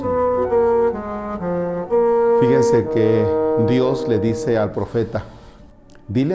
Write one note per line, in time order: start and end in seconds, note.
0.00 0.47 B3
0.48 0.92 A#3
0.92 1.38 G#3
1.38 1.85 F3
1.89 2.82 A#3
2.82 4.69 D#3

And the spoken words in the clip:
Señor. Fíjense que Dios le dice al profeta, dile